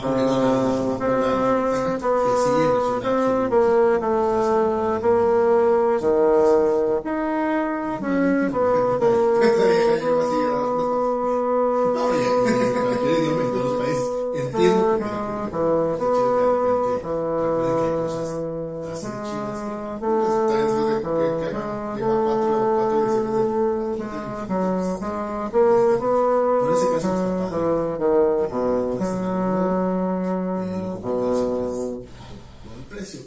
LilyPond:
\new Staff \with { instrumentName = "bassoon" } { \time 4/4 \tempo 4 = 60 c4 c'4 b4 c'8 ais8 | a4 ais4 dis4 dis'4 | cis'8 b8 ais4 b2~ | b2~ b8 a8 gis8 e8 |
b4 e2 gis4 | a4 e8 gis8 a2 | gis8 fis8 gis8 ais8 b4 fis8 e8 | dis8 b,8 fis2 b,4 | }